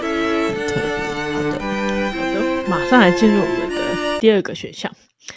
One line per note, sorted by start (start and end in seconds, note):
0.00 0.53 C#4
0.00 0.53 E4
0.00 1.58 A4
0.00 0.54 E5
0.53 2.11 D4
0.53 1.06 D4
0.53 1.58 F#5
1.06 1.59 D3
1.58 2.12 G3
1.58 2.12 B4
1.58 2.64 G5
2.12 2.65 C4
2.12 2.63 E4
2.12 3.70 C5
2.63 4.20 F4
2.63 3.18 F4
2.63 3.69 A5
3.18 3.68 E4
3.68 4.20 D4
3.68 4.20 D5
3.68 4.20 A#5